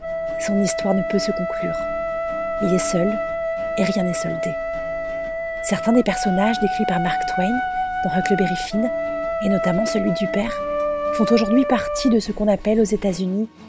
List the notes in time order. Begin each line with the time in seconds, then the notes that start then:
0.00 E5
6.06 F#5
8.70 E5
10.44 D5